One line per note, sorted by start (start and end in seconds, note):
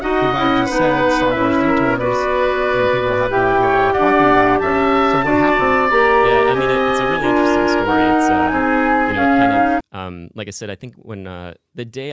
0.00 0.35 D#4
0.00 0.33 F#4
0.00 0.65 D#5
0.00 1.30 F#5
0.35 0.68 C#4
0.35 0.68 E4
0.65 1.34 B3
0.65 1.32 D#4
0.65 1.63 B4
1.30 1.98 C#4
1.30 1.97 E4
1.30 1.95 E5
1.67 1.99 A#4
1.98 3.28 B3
1.98 3.29 F#4
1.98 3.61 B4
1.98 3.29 D5
3.29 3.95 E4
3.29 5.23 G4
3.29 3.93 G5
3.61 3.92 C#5
3.92 4.62 D4
3.92 4.58 D5
3.92 4.58 F#5
4.58 5.24 C#4
4.58 5.25 E5
4.58 5.89 A5
5.23 5.57 D4
5.23 5.88 F#4
5.23 6.54 D5
5.58 5.90 C4
5.89 6.55 A#3
5.89 7.20 G4
5.89 6.53 A#5
6.53 7.20 C4
6.53 7.19 D#5
6.53 7.84 G#5
7.20 7.86 D4
7.20 7.85 F4
7.20 8.51 A#4
7.84 8.51 D#4
7.84 9.15 D#4
7.84 8.47 F#5
8.47 9.15 C4
8.47 9.81 G#4
8.47 9.12 G#5
9.15 9.47 C#4
9.15 9.80 C#4
9.15 9.81 F5
9.49 9.81 D#4